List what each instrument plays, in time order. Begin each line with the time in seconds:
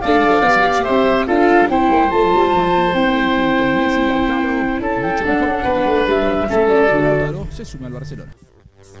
0.00 tuba D4, viola A4, oboe D5, flute F5
0.41 tuba B3
0.47 viola G4
0.84 tuba C4, oboe C5, flute E5
1.27 tuba D4, viola F4, oboe A4, flute F5
1.69 tuba C4, viola E4, oboe C5, flute G5
1.90 tuba A#3
2.10 tuba A3, viola F4, flute A5
2.33 tuba G3
2.52 tuba F3
2.93 tuba C4, viola E4, flute G5
4.79 tuba C#4, oboe A4, flute A5
5.02 flute G5
5.24 viola D4, tuba D4, flute F#5
5.44 tuba C#4
5.63 tuba B3, oboe B4
5.86 tuba A3
6.06 tuba G3, flute E5
6.47 tuba A3, viola C#4, oboe A4
6.68 flute D5
6.88 tuba D3, viola F#4